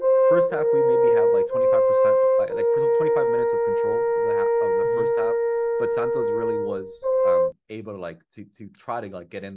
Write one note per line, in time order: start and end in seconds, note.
0.00 0.50 C5
0.50 1.49 A#4
1.49 2.49 C5
2.49 6.99 A#4
7.02 7.52 C5